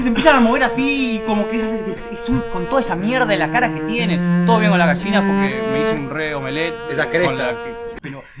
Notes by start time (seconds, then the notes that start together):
0.00 A#3
0.97 A3
1.99 A#3
2.98 D#3
3.97 F3
5.02 G3
5.50 A3
5.97 A#3